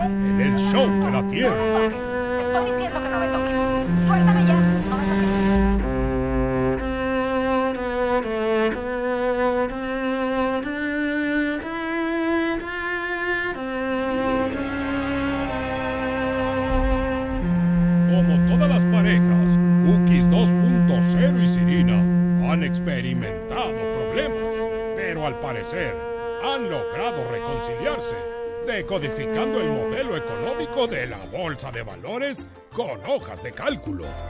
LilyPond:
\new Staff \with { instrumentName = "cello" } { \time 4/4 \tempo 4 = 62 g4. a8 b4 c'4 | f4 g4 c4 c'4 | b8 a8 b4 c'4 d'4 | e'4 f'4 c'4 cis'4 |
c'2 f2~ | f1 | a2 ais2~ | ais2 a4 ais4 | }